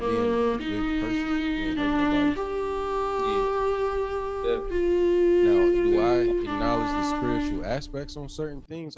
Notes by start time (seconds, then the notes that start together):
0.00 A#3
0.59 D#4
1.76 D4
2.36 G4
4.70 F4
6.45 D4